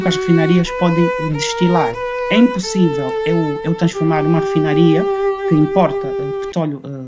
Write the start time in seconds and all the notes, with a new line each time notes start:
0.00 F#4
0.65 B4
1.33 A#4
1.93 B4
2.62 A4
3.92 G4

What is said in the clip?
que as refinarias podem destilar. É impossível eu, eu transformar uma refinaria que importa petróleo